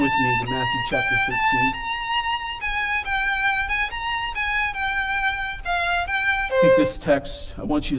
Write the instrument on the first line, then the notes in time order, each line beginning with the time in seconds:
violin
0.00 A5
0.46 A#5
0.91 G5
1.30 A5
1.73 A#5
2.61 G#5
3.05 G5
3.68 G#5
3.90 A#5
4.35 G#5
4.73 G5
5.64 F5
6.06 G5
6.50 C5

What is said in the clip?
with me to Matthew chapter 13. I think this text, I want you